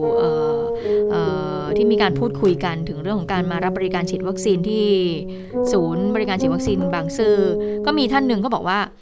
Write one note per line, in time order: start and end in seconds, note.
0.01 0.83 A#3
0.83 1.24 G#3
1.24 1.65 F#3
1.69 2.09 G#3
2.09 3.34 C#3
3.34 5.52 F#3
5.52 6.36 B3
6.39 6.77 C4
6.77 7.19 C#4
7.19 8.44 G#3